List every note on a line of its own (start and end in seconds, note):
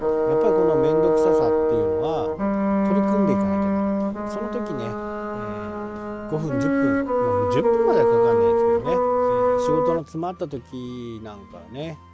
0.00 2.35 D#3
2.37 4.13 G3
4.13 6.46 G#3
6.46 7.05 C#4
7.05 7.61 B3
7.61 8.79 A#3
8.83 9.99 B3